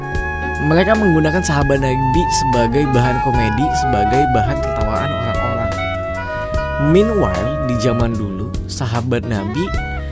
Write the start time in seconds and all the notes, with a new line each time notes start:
0.00 G#5
1.80 A5
2.69 G#5
3.58 F#5
4.45 E5
6.25 D#5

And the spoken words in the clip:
mereka menggunakan sahabat Nabi sebagai bahan komedi, sebagai bahan tertawaan orang-orang. Meanwhile, di zaman dulu, sahabat Nabi